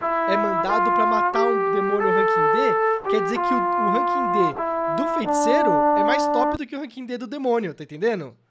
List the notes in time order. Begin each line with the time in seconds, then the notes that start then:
0.01 E4
0.68 F4
1.33 G4
1.99 A4
3.05 G4
3.35 F4
4.57 E4
5.24 D4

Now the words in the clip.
é mandado pra matar um demônio ranking D, quer dizer que o, o ranking D do feiticeiro é mais top do que o ranking D do demônio, tá entendendo?